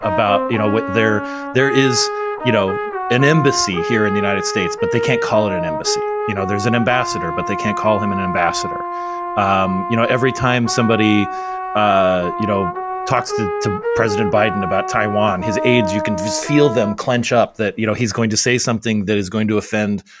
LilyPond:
\new Staff \with { instrumentName = "trombone" } { \time 4/4 \tempo 4 = 113 dis'8 c'8 cis'2 gis'4~ | gis'8 dis'8 gis'8 fis'8 f'4 gis'4~ | gis'4 ais'4 dis'4 gis'4 | fis'4 f'2.~ |
f'1 | fis'2. f'4 | fis'4 gis'4 ais'8 gis'8 fis'4~ | fis'4 dis'2 e'4 | }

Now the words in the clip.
About you know there there is you know an embassy here in the United States, but they can't call it an embassy. You know there's an ambassador, but they can't call him an ambassador. Um, you know every time somebody uh, you know talks to, to President Biden about Taiwan, his aides, you can just feel them clench up that you know he's going to say something that is going to offend